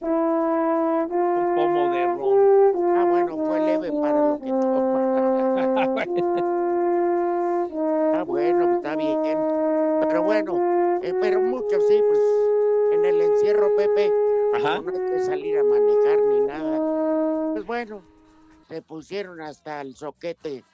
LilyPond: \new Staff \with { instrumentName = "horn" } { \time 4/4 \tempo 4 = 109 e'2 f'2 | g'4 f'4 dis'4 d'4 | c'2. f'4~ | f'2 dis'4 f'4 |
dis'2. f'4 | fis'4 gis'2.~ | gis'2. fis'4 | gis'2 dis'2 | }